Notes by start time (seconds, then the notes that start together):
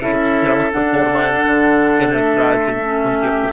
0.00 C#4 E4 A4 E5
0.71 D4 F#5
1.46 D3
2.12 A3 E5
2.83 C#4
3.19 G4